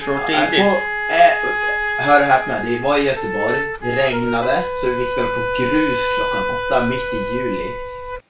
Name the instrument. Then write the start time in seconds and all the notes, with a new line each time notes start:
oboe
0.00 G#4
3.14 A4
3.80 G#4
4.11 A#4
4.41 B4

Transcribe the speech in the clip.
så Ja, tidigt. på, eh, hör och häpna, det var i Göteborg, det regnade, så vi fick spela på grus klockan åtta mitt i juli